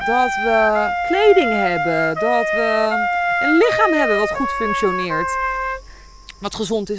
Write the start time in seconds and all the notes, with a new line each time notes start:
0.00 G5
0.74 F5
2.15 D#5
2.90 F5
3.61 D#5
4.34 C#5
5.09 C5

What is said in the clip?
Dat we kleding hebben. Dat we een lichaam hebben wat goed functioneert. Wat gezond is.